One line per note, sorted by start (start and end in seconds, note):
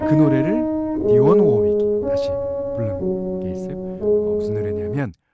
0.00 0.99 D#4
1.03 2.01 G#3
2.01 3.00 C#4
3.00 4.00 F#3
4.00 5.00 G#3